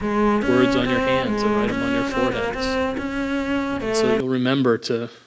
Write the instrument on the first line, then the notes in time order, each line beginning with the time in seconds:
cello
0.01 G#3
0.42 C#4
0.85 C4
1.27 G#3
1.70 C#4
2.11 C4
2.32 A#3
2.53 C4
2.97 C#4
3.80 A3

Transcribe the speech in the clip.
words on your hands and write them on your foreheads. Uh, so that you'll remember to